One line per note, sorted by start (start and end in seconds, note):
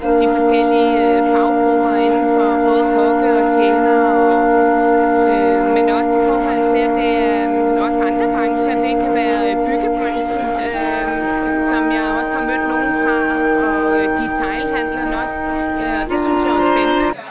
0.00 10.72 A#3
0.00 10.72 D4
0.00 16.58 A#4
0.00 10.71 F5
10.71 12.86 D#4
10.71 16.06 D#4
10.71 16.07 G5
12.86 15.00 D#3
15.01 16.08 D#4
16.06 17.13 D4
16.06 17.13 F4
16.06 17.13 A#5
16.58 17.11 C5